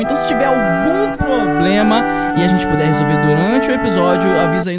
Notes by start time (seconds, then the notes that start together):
0.00 E3 B3 G4 E5
0.59 C#4
1.16 D3 D4 F#4 F#5
1.75 E3 G4
2.32 F#3 A4
2.89 G3
3.47 A3 C#4 E5
4.06 G4